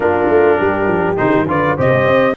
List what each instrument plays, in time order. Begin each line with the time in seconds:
0.00 tuba A#3, trombone D4, horn F4, trumpet A#4
0.28 tuba A3
0.58 tuba G3, horn G4
0.87 tuba F3
1.16 tuba D#3, trombone D#4, trumpet C5
1.47 tuba D3, trombone F4, horn B4, trumpet D5
1.76 tuba C3, trombone G4, horn C5, trumpet D#5
2.06 tuba C4